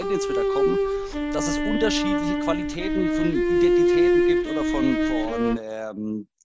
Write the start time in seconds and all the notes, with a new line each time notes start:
0.00 G4
1.13 D4
2.78 D#4
3.33 F4
4.44 D#4
5.28 A#3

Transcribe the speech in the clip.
Idents wieder kommen, dass es unterschiedliche Qualitäten von Identitäten gibt oder von, von ähm,